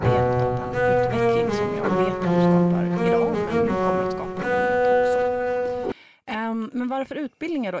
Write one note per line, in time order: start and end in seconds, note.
0.03 0.73 B2
0.73 1.10 B3
1.11 1.48 A#3
1.48 1.85 G#3
1.87 2.24 F#3
2.24 2.96 F3
2.96 3.32 A#3
3.32 3.49 G#3
3.49 3.67 A#3
3.67 4.41 F#3
4.42 5.91 B3